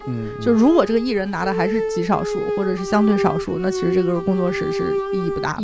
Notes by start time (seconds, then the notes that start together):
0.00 G#4
1.39 A4
2.08 G#4
2.76 G4
3.47 F#4
4.14 G4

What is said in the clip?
嗯，就如果这个艺人拿的还是极少数，或者是相对少数，那其实这个工作室是意义不大的。